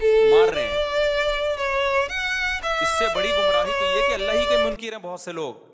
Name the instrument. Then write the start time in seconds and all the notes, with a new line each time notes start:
violin
0.00 A4
0.53 D5
1.57 C#5
2.08 F#5
2.62 E5
3.14 D5
3.65 C#5
4.19 D5